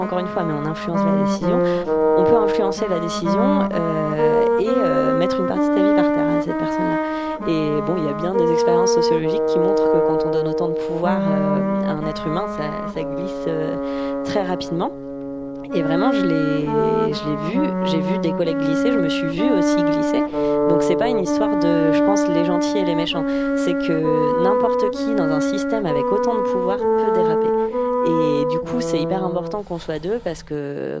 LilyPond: \new Staff \with { instrumentName = "bassoon" } { \time 4/4 \tempo 4 = 65 gis4 g8 f8 dis4 gis8 g8 | gis8 ais8 c'4 d'4 dis'4 | gis4 ais4 dis2 | g4 gis4 cis2~ |
cis4 cis'4 a8 gis8 fis4 | cis'4 d'4 d4 d'4~ | d'4 cis'4 b4 cis'4 | b4 a4 b4 e4 | }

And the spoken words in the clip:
encore une fois, mais on influence la décision on peut influencer la décision euh, et euh, mettre une partie de sa vie par terre à cette personne-là. Et bon, il y a bien des expériences sociologiques qui montrent que quand on donne autant de pouvoir euh, à un être humain, ça, ça glisse euh, très rapidement. Et vraiment, je l'ai, je l'ai vu. J'ai vu des collègues glisser. Je me suis vue aussi glisser. Donc, c'est pas une histoire de, je pense, les gentils et les méchants. C'est que n'importe qui dans un système avec autant de pouvoir peut déraper. Et du coup, c'est hyper important qu'on soit deux parce que